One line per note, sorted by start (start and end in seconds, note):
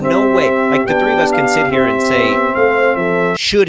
0.00 0.85 C4
0.00 2.55 G4
0.00 0.86 E5
0.85 1.70 B3
0.85 1.70 D4
0.85 1.29 G5
1.32 1.71 F5
1.70 3.37 C4
1.70 2.12 C4
1.70 2.54 E5
2.12 2.54 B3
2.54 2.95 A3
2.54 2.96 C5
2.54 2.95 F5
2.95 3.37 F3
2.95 3.37 A4
2.95 3.37 E5